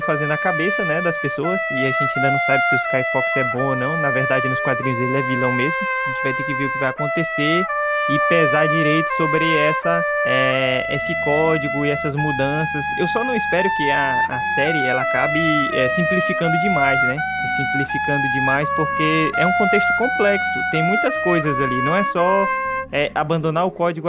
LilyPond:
\new Staff \with { instrumentName = "trumpet" } { \time 4/4 \tempo 4 = 84 d''2 e''4 f''4 | e''4 d''4.~ d''16 c''4~ c''16~ | c''4.~ c''16 e''4 d''4~ d''16~ | d''8. c''4 d''4 e''4~ e''16~ |
e''4 gis''2 a''4 | gis''8 fis''8 e''4 dis''4 f''4 | fis''4 gis''4 cis''4 f''4 | fis''4 f''8 dis''8 cis''4 c''4 | }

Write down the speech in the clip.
fazendo a cabeça, né, das pessoas, e a gente ainda não sabe se o Skyfox é bom ou não. Na verdade, nos quadrinhos ele é vilão mesmo. A gente vai ter que ver o que vai acontecer e pesar direito sobre essa é, esse código e essas mudanças. Eu só não espero que a, a série ela acabe é, simplificando demais, né? Simplificando demais porque é um contexto complexo. Tem muitas coisas ali. Não é só é, abandonar o código